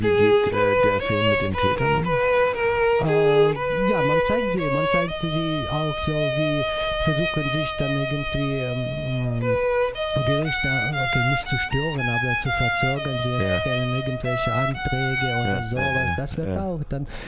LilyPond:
\new Staff \with { instrumentName = "violin" } { \time 4/4 \tempo 4 = 118 gis'4 b'4 cis''4 b'8 ais'8 | b'4 ais'4 gis'4 b'4~ | b'4 cis''4 dis''2~ | dis''1~ |
dis''2~ dis''8 b'4 dis''8~ | dis''8 fis''4 f''4 fis''8 ais''8 gis''8~ | gis''8 f''4 dis''2~ dis''8 | e''4 fis''2 gis''4 | }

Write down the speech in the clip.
wie geht äh, der Film mit den Tätern um? Äh, ja, man zeigt sie, man zeigt sie auch so, wie versuchen sich dann irgendwie ähm, ähm, Gerichte, okay, nicht zu stören, aber zu verzögern. Sie Ja. stellen irgendwelche Anträge oder Ja, sowas. das wird auch dann